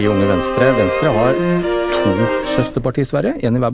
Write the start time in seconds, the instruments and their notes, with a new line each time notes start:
0.00 cello C4, viola G4, violin C5 D#5
0.82 cello A#3
1.08 cello A3, viola F4
1.37 cello F3
1.62 cello A#3, violin A#4 D5
1.91 cello C4
2.16 cello D#4, viola G4, violin C5
2.42 cello C4, viola D#4, violin D5
2.57 violin D#5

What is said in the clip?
i Unge Venstre. Venstre har to søsterparti i Sverige, én i hver